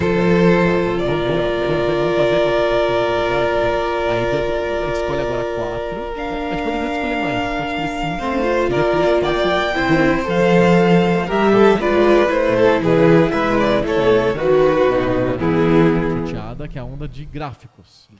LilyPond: <<
  \new Staff \with { instrumentName = "violin" } { \time 4/4 \tempo 4 = 117 c''2 d''2~ | d''1~ | d''1 | f''1~ |
f''4 d''4 g''2 | f''2 e''4 d''4 | c''4 b'4 e''8 d''8 cis''4 | b'2 gis'2 | }
  \new Staff \with { instrumentName = "violin" } { \time 4/4 a'2 ais'2~ | ais'1~ | ais'1~ | ais'1 |
c''4 ais'4 d''4 c''4~ | c''2 ais'8 a'8 b'4~ | b'8 a'8 gis'4 b'4 a'4 | fis'2 e'2 | }
  \new Staff \with { instrumentName = "viola" } { \time 4/4 f'1~ | f'1~ | f'1 | d'1 |
c'8 f'2~ f'8 e'4 | a'2 g'4 f'4 | e'1 | fis'4 dis'4 b2 | }
  \new Staff \with { instrumentName = "cello" } { \time 4/4 f2 ais2~ | ais1~ | ais1~ | ais1 |
a4 ais2 c'4 | f2 g4 gis4 | a4 e4 gis4 a4 | dis4 b,4 e2 | }
>>